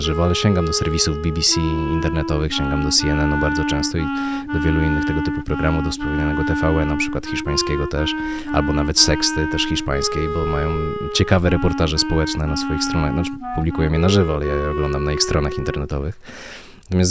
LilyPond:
\new Staff \with { instrumentName = "clarinet" } { \time 4/4 \tempo 4 = 121 gis'2. e'4~ | e'4 cis'4 d'2 | cis'4 d'2 cis'4 | d'2~ d'8 dis'8 f'4 |
dis'4 d'4 dis'2 | gis'2. cis'4 | dis'4 cis'2 b8 cis'8 | gis'4 fis'2. | }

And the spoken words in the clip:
żywo, ale sięgam do serwisów BBC internetowych, sięgam do CNN-u bardzo często i do wielu innych tego typu programów, do wspomnianego TVE, na przykład hiszpańskiego też, albo nawet Sexty, też hiszpańskiej, bo mają ciekawe reportaże społeczne na swoich stronach, znaczy publikują je na żywo, ale ja je oglądam na ich stronach internetowych. Natomiast